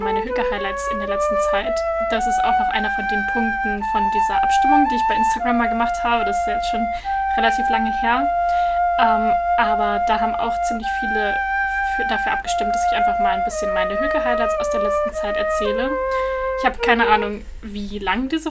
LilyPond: \new Staff \with { instrumentName = "flute" } { \time 4/4 \tempo 4 = 111 a'8 b'8 cis''4 d''4 e''4 | fis''4 g''2 a''4 | g''4 a''4 f''2~ | f''4 g''2 f''4~ |
f''1 | g''2. f''4~ | f''4 dis''2 d''4 | dis''4 c''2 ais'4 | }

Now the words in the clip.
meine Hücke-Highlights in der letzten Zeit. Das ist auch noch einer von den Punkten von dieser Abstimmung, die ich bei Instagram mal gemacht habe. Das ist jetzt schon relativ lange her. Ähm, aber da haben auch ziemlich viele für, dafür abgestimmt, dass ich einfach mal ein bisschen meine Hücke-Highlights aus der letzten Zeit erzähle. Ich habe keine Ahnung, wie lang diese